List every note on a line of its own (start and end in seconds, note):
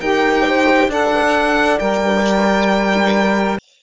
0.00 0.88 D#4
0.00 0.89 G4
0.00 0.45 A#4
0.00 0.90 G5
0.47 0.89 C5
0.88 1.77 D4
0.88 1.79 A4
0.88 3.58 D5
0.88 1.78 F#5
1.78 3.59 G3
1.78 3.58 A#4
1.78 3.57 G5